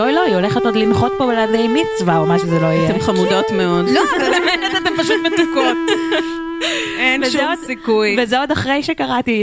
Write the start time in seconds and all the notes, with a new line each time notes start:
0.00 A4
0.40 G4
1.24 A4
2.08 G4
2.48 C5
2.90 A4
3.68 G4
4.12 F4
4.53 E4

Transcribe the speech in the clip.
אוי לא, היא הולכת עוד לנחות פה לידי מצווה או מה שזה לא יהיה. אתם חמודות מאוד. לא, באמת, אתם פשוט מתוקות. אין שום עוד- סיכוי. וזה עוד אחרי שקראתי